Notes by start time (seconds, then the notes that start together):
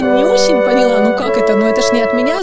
0.00 G3 B3 D5 F#5
1.21 A3 E4 C#5 E5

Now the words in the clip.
не очень поняла, ну как это, ну это ж не от меня